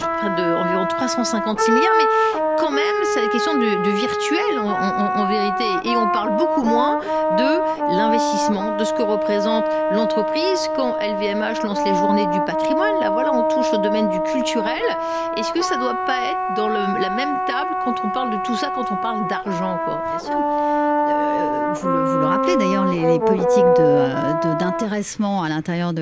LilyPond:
\new Staff \with { instrumentName = "trombone" } { \time 4/4 \tempo 4 = 77 e'2 a'4 dis'8 gis'8~ | gis'2 fis'4. f'8 | dis'8 d'8 dis'4 d'4 dis'4~ | dis'2. d'4 |
dis'2. e'4 | fis'1~ | fis'4 e'4 d'2 | c'4. b16 a16 b4 e'4 | }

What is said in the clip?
près de environ 356 milliards, mais quand même, c'est la question de, virtuel en, vérité. Et on parle beaucoup moins de l'investissement, de ce que représente l'entreprise. Quand LVMH lance les journées du patrimoine, là voilà, on touche au domaine du culturel. Est-ce que ça ne doit pas être dans la même table quand on parle de tout ça, quand on parle d'argent quoi? Bien sûr. Euh, vous, le, vous le rappelez d'ailleurs, les, politiques euh, d'intéressement de, à l'intérieur de